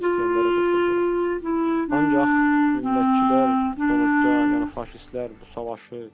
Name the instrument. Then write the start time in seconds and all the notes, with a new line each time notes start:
clarinet
0.00 F4
1.41 E4
1.87 D4
2.81 C4
3.76 D4